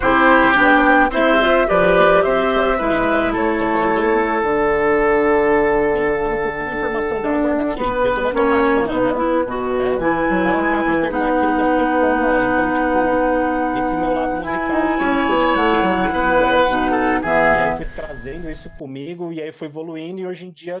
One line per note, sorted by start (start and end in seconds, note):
0.00 0.57 C4
0.00 0.54 E4
0.00 1.10 G4
0.00 0.54 C5
0.54 1.09 B3
0.54 1.09 D4
0.54 1.11 G5
1.09 1.65 C4
1.09 1.39 E4
1.09 1.67 C5
1.09 1.69 E5
1.40 1.66 F4
1.66 2.24 F3
1.66 2.77 G4
1.66 2.23 B4
1.66 2.22 D5
2.22 2.80 C4
2.22 2.78 C5
2.22 3.33 E5
2.78 3.36 G#3
2.78 4.45 E4
2.78 3.32 B4
3.32 4.42 A3
3.32 7.77 A4
3.32 4.43 C#5
4.42 7.20 D3
4.42 8.32 D4
4.42 9.98 F#5
7.22 7.76 D4
7.76 8.32 B3
7.76 8.34 B4
8.32 8.88 A#3
8.32 8.84 C#4
8.32 8.88 C#5
8.84 9.12 D#4
8.84 14.98 B4
8.91 9.45 B3
9.16 9.44 E4
9.45 9.98 B2
9.45 10.00 F#4
9.98 10.26 E3
9.98 11.09 E4
9.98 11.09 G#5
10.30 10.56 F#3
10.56 10.84 G#3
10.86 11.09 E3
11.09 14.42 B3
11.09 14.42 D#4
11.09 14.44 F#5
14.42 14.70 E4
14.42 16.66 E4
14.42 15.55 G#5
14.71 14.98 D#4
14.98 15.26 C#4
14.98 16.09 C#5
15.28 15.55 B3
15.55 15.83 A3
15.55 17.22 F#5
15.83 16.10 F#3
16.13 16.67 B3
16.13 16.91 B4
16.67 17.23 B2
16.67 17.24 D#4
16.91 17.19 A4
17.22 17.79 E3
17.22 17.80 B3
17.22 17.77 G#4
17.22 17.78 E5